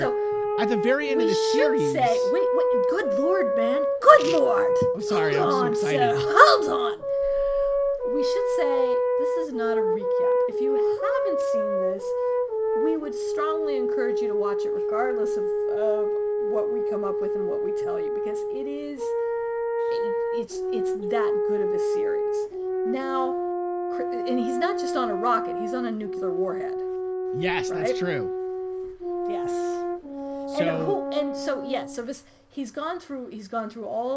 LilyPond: \new Staff \with { instrumentName = "horn" } { \time 4/4 \tempo 4 = 60 gis'4 a'4 b'4 cis''4 | b'4 gis'2 cis''4 | b'4. a'8 b'8 gis'8 cis''4 | b'8 a'8 gis'2.~ |
gis'2. ais'4~ | ais'8 fis'8 gis'4. fis'8 f'4~ | f'2 fis'2~ | fis'4 f'4 cis'2 | }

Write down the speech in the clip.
So At the very end we of the should series. say, wait, wait, good lord, man, good lord. I'm sorry, Hold I'm on, so sir. Hold on. We should say this is not a recap. If you haven't seen this, we would strongly encourage you to watch it, regardless of, of what we come up with and what we tell you, because it is, it's it's that good of a series. Now, and he's not just on a rocket; he's on a nuclear warhead. yes, Right? that's true. Yes. So and who and so yeah, so this he's gone through he's gone through all